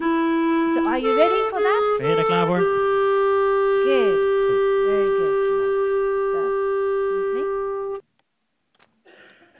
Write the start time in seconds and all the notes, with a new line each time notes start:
0.00 E4
1.01 A4
1.54 G#4
2.00 A4
2.55 G4